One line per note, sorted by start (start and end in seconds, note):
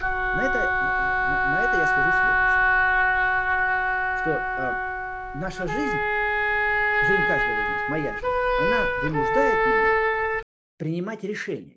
0.00 5.65 F#4
5.67 8.23 G#4
8.23 9.09 B4
9.12 10.43 A4